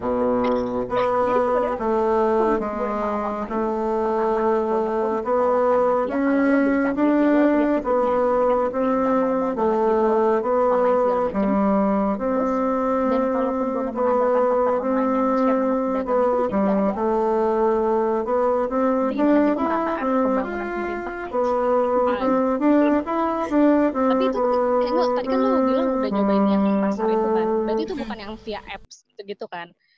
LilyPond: \new Staff \with { instrumentName = "bassoon" } { \time 4/4 \tempo 4 = 69 b,4 b4 a4 gis4 | a2 b4 cis'4 | d'4 b4 c'4 a4 | b4 g4 c'2 |
b4 c'4. b8 g8 a8~ | a4 b8 c'8 d'8 e'8 c'8 f'8~ | f'8 b4 c'8 d'8 e'8 d'8 c'8 | b4 c'4 g4 a4 | }